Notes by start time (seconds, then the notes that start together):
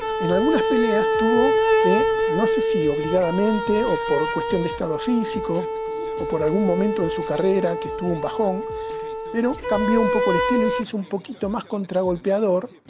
0.00 A4
3.22 A#4
4.79 A4
9.63 B4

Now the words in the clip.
En algunas peleas tuvo que, no sé si obligadamente o por cuestión de estado físico o por algún momento en su carrera que tuvo un bajón, pero cambió un poco el estilo y se hizo un poquito más contragolpeador